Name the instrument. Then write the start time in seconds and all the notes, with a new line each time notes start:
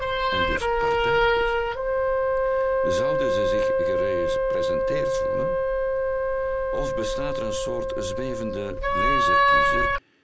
oboe
0.00 C5
0.60 A#4
1.75 C5
8.81 C#5